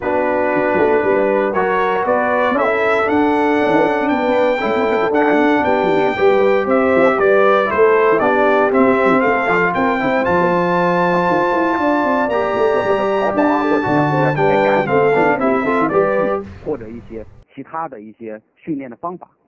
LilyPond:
<<
  \new Staff \with { instrumentName = "trumpet" } { \time 4/4 \tempo 4 = 117 b'2. cis''4 | d''4 e''4 fis''2 | g''2 fis''4 g''4~ | g''4 e''4 d''4 c''4 |
d''4 e''4 f''4 g''4 | a''1 | ais''2 a''2 | g''4 f''4 e''4 d''4 | }
  \new Staff \with { instrumentName = "horn" } { \time 4/4 fis'2 b'4 ais'4 | b'4 a'2. | b'4 a'2 g'4 | b'4 c''4 b'4 a'4 |
g'2 a'4 ais'8 c''8~ | c''2. d''4~ | d''2~ d''8 a'8 d''8 c''8 | b'4 a'4 g'8 a'8 b'4 | }
  \new Staff \with { instrumentName = "trombone" } { \time 4/4 d'2. fis'4~ | fis'4 e'4 d'2~ | d'4 e'4 d'2 | g'2. e'4 |
d'4 c'4. f'4 e'8 | f'1 | g'2. fis'4 | d'4 c'8 d'8 e'8 f'8 g'4 | }
  \new Staff \with { instrumentName = "tuba" } { \time 4/4 b4. a8 g4 fis4 | b4 cis'4 d'4 cis'4 | b4 cis'4 d'4 b4 | g4 c'4 g4 a4 |
b4 c'4 a8 f8 c'4 | f2 f'8 e'8 d'8 c'8 | ais8 a8 g4 d'4 d4 | g4 a8 b8 c'4 g4 | }
>>